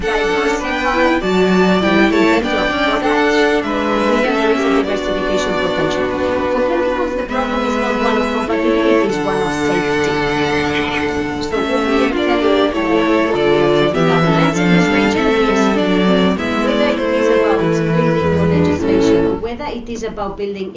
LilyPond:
<<
  \new Staff \with { instrumentName = "violin" } { \time 4/4 \tempo 4 = 99 fis''4 g''4 a''4 g''8 a''8 | g''4 fis''4 e''2 | d''2 b'2 | e''2 cis''4 fis''4~ |
fis''2. e''4 | d''4 cis''4 d''4 e''4 | f''4 e''4 d''4 e''8 d''8 | c''4 b'2 a'4 | }
  \new Staff \with { instrumentName = "violin" } { \time 4/4 a'4 b'4 d''4. cis''8 | d''4 a'4 b'4 a'8 g'8 | fis'1 | b'2 a'2~ |
a'2.~ a'8 g'8 | f'8 g'8 a'2 g'8 a'16 ais'16 | a'2. e'4~ | e'2~ e'8 d'8 cis'4 | }
  \new Staff \with { instrumentName = "viola" } { \time 4/4 d'4. e'8 fis'4 e'4 | d'2. cis'4 | d'1 | b2 e'4 d'4~ |
d'2. cis'4 | d'4 e'4 f'4 b8 cis'8 | d'4 c'4 d'8 c'8 b4 | a2 gis4 e4 | }
  \new Staff \with { instrumentName = "cello" } { \time 4/4 d'8 cis'8 b4 fis4 g8 a8 | b8 cis'8 d'4 gis4 a8 ais8 | b1 | gis2 a4 d4~ |
d2. a4 | ais4 a4 d4 e4 | f8 g8 a8 g8 fis4 gis4 | a4 e4 e,4 a,4 | }
>>